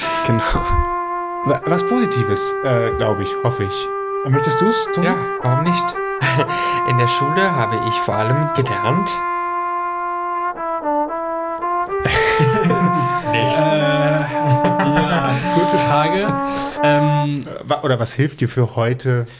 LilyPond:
\new Staff \with { instrumentName = "trombone" } { \time 4/4 \tempo 4 = 111 e'4 f'2 g'4~ | g'1 | a'4 g'4 e'8 f'8 g'8 e'8 | f'2. e'4 |
f'2.~ f'8 e'8 | d'8 e'4 f'8 g'8 a'4 f'8~ | f'8 d'4 cis'4 d'4. | cis'8 d'4. cis'4 d'4 | }